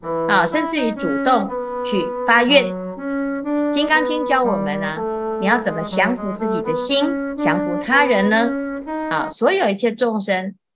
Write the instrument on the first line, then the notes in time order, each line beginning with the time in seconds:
bassoon
0.02 E3
0.50 E4
0.76 D#4
0.95 C#4
1.48 B3
2.47 F#3
2.96 C#4
3.43 D4
3.91 B3
4.43 G3
4.94 A3
5.65 G#3
5.90 F#3
6.15 G#3
6.38 A3
6.63 B3
6.87 C#4
7.36 D4
7.89 B3
8.31 C#4
8.85 D#4